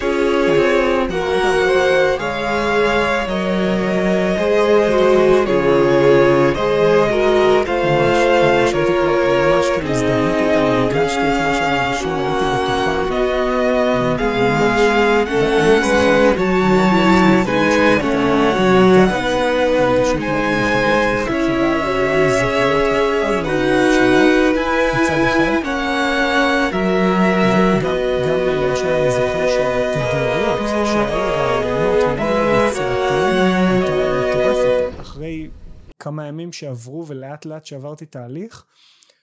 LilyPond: <<
  \new Staff \with { instrumentName = "violin" } { \time 4/4 \tempo 4 = 55 cis''4 fis''4 f''4 dis''4~ | dis''4 cis''4 dis''4 f''4 | cis''4 dis''4 f''4 fis''4 | dis''4 f''4 fis''4 a''4 |
gis''8 fis''2 gis''4 e''8~ | e''4. fis''4 gis''4 fis''8~ | fis''8 e''4 dis''2~ dis''8~ | dis''4. e''8 fis''4 dis''4 | }
  \new Staff \with { instrumentName = "violin" } { \time 4/4 gis'4 ais'8 c''8 cis''2 | c''4 gis'4 c''8 ais'8 c''4 | ais'4 gis'2 fis'4~ | fis'4 gis'4 a'8 b'8 cis''4 |
b'8 cis''4 b'4 c''4 cis''8~ | cis''4. b'2 cis''8~ | cis''8 ais'4 b'2~ b'8~ | b'8 cis''8 gis'8 b'8 cis''4. b'8 | }
  \new Staff \with { instrumentName = "viola" } { \time 4/4 f'4 fis'4 gis'4 ais'4 | gis'8 fis'8 f'4 gis'8 fis'8 f'4~ | f'4 dis'4 cis'2 | b2 cis'4 fis'8 e'8 |
dis'8 cis'8 fis'8 dis'2 e'8 | fis'8 gis'4 fis'4 e'4 cis'8~ | cis'8 fis'2. gis'8~ | gis'2 fis'2 | }
  \new Staff \with { instrumentName = "cello" } { \time 4/4 cis'8 c'8 ais4 gis4 fis4 | gis4 cis4 gis4 a4 | ais4 c'4 cis'4 ais4 | b4 gis4 a8 gis8 fis4 |
gis8 a8 fis8 b4 gis4 cis'8~ | cis'4. dis'4 e'4 ais8~ | ais8 fis4 b2 ais8 | gis8 ais8 b8 gis8 ais8 fis8 b4 | }
>>